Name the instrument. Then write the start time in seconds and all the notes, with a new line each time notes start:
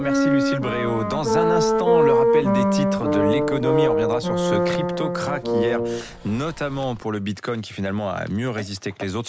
bassoon
0.00 C#4
0.60 G#3
1.24 A3
1.84 A#3
2.42 G3
3.01 D3
3.61 D#3
4.22 F3
5.41 A#2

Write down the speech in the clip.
Merci Lucille Bréau. Dans un instant, le rappel des titres de l'économie. On reviendra sur ce crypto crack hier, notamment pour le Bitcoin qui finalement a mieux résisté que les autres.